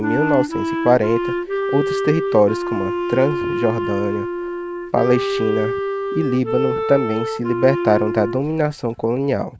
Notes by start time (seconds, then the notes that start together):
0.00 D4
0.48 E4
0.99 F4
1.46 G4
2.44 F4
4.93 G4
6.43 A4
7.41 F4